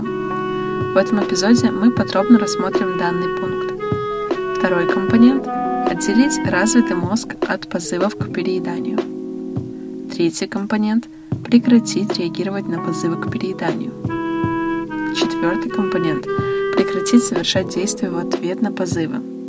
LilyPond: \new Staff \with { instrumentName = "clarinet" } { \time 4/4 \tempo 4 = 111 fis'1 | gis'4 fis'2 gis'4 | fis'2 b4 dis'4 | e'4 dis'2.~ |
dis'1~ | dis'1~ | dis'2 e'4. dis'8 | e'4 fis'4 g'2 | }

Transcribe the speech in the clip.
В этом эпизоде мы подробно рассмотрим данный пункт. Второй компонент— отделить развитый мозг от позывов к перееданию. Третий компонент— прекратить реагировать на позывы к перееданию. Четвертый компонент— прекратить совершать действия в ответ на позывы.